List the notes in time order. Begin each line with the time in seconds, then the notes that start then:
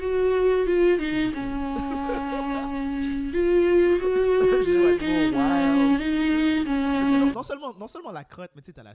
0.00 F#4
0.66 F4
0.99 D#4
1.33 C#4
3.33 F4
3.99 F#4
4.65 F4
5.00 D#4
5.32 C#4
5.98 D#4
6.65 C#4